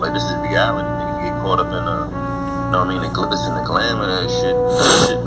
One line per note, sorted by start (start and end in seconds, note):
0.02 2.11 D4
2.11 3.16 C#4
3.16 3.68 D4
3.68 4.20 C#4
4.20 5.25 B3